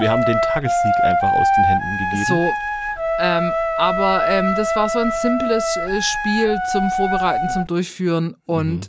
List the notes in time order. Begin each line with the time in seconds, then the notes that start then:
0.00 E5
0.63 F5
1.20 G5
1.78 G#5
2.96 E5
5.87 G#5
6.46 F#5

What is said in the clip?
wir haben den Tagessieg einfach aus den Händen gegeben. So, ähm, aber ähm, das war so ein simples äh, Spiel zum Vorbereiten, zum Durchführen und